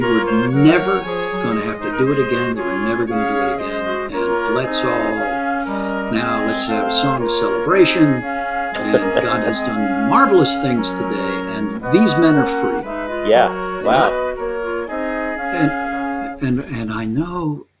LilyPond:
<<
  \new Staff \with { instrumentName = "flute" } { \time 4/4 \tempo 4 = 117 cis''4 fis''4 gis''4 dis''4~ | dis''4 cis''4 f''4 dis''4 | cis''4 dis''4 f''4 dis''4~ | dis''4 f''4 cis''4 dis''4 |
f''4 dis''2 f''4~ | f''4 cis''2 dis''4 | fis''4 e''8 dis''8 cis''4 dis''4 | cis''4 dis''4 f''2 | }
  \new Staff \with { instrumentName = "oboe" } { \time 4/4 ais'8 c''8 cis''2~ cis''8 c''16 ais'16 | c''4 gis'4 cis''4 c''4 | ais'4 gis'2 ais'4 | gis'4 c''4 ais'4 gis'4~ |
gis'1~ | gis'4 ais'2 fis'4~ | fis'4 b'4 ais'4 b'4 | ais'4 gis'2. | }
  \new Staff \with { instrumentName = "clarinet" } { \time 4/4 f'4 ais'4 gis'4. dis'8 | gis'8 fis'8 f'4 gis'4. fis'8 | f'4 dis'4 cis'2 | c'2 f'4 dis'4 |
cis'4 c'8 cis'8 dis'8 c'8 cis'4~ | cis'2. b4 | cis'4 dis'8 f'8 fis'2~ | fis'8 f'8 dis'4 cis'2 | }
  \new Staff \with { instrumentName = "bassoon" } { \time 4/4 ais4 fis4 f8 fis8 gis4~ | gis4 cis4 cis'4 gis4 | ais4 c'4 cis'4 g4 | gis4 a4 ais4 c'4 |
cis'4 gis8 ais8 c'8 gis8 cis'4 | cis4 fis2 b4 | ais4 gis4 fis4 b4 | ais4 c'4 cis'4 cis4 | }
>>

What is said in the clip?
were never going to have to do it again. They were never going to do it again. And let's all now let's have a song of celebration. And God has done marvelous things today. And these men are free. Yeah. Wow. And and and I know